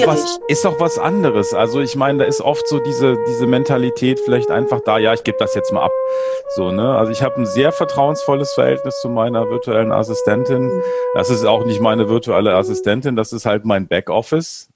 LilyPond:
\new Staff \with { instrumentName = "horn" } { \time 4/4 \tempo 4 = 149 f'4 ais'2.~ | ais'4 a'4 ais'2~ | ais'2 gis'2 | ais'4 c''2. |
cis''1~ | cis''2. b'4 | cis''4 b'2.~ | b'2~ b'8 ais'8 fis'4 | }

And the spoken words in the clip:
Ist doch, was, ist doch was anderes. Also ich meine, da ist oft so diese, diese Mentalität vielleicht einfach da, ja, ich gebe das jetzt mal ab. So, ne? Also ich habe ein sehr vertrauensvolles Verhältnis zu meiner virtuellen Assistentin. Mhm. Das ist auch nicht meine virtuelle Assistentin, das ist halt mein Backoffice.